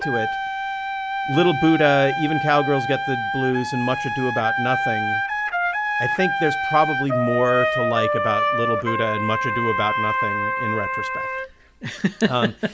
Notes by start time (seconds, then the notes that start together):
0.00 G5
3.53 G#5
4.43 G5
5.28 G#5
5.51 F5
5.73 G#5
6.18 G5
7.09 D#5
7.94 D5
8.85 C5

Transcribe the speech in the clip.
to it, Little Buddha, even cowgirls get the blues, and Much Ado About Nothing. I think there's probably more to like about Little Buddha and Much Ado About Nothing in retrospect. um,